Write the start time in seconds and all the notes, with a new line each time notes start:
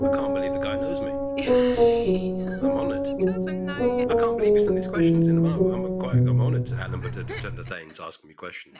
0.00 C#4
1.46 B3
1.76 A#3
2.04 F#3
2.61 C#4
3.18 F#3
3.79 B3
4.09 A#3
4.38 G#3
4.67 F#3
4.95 E3
5.57 F#3
6.11 B2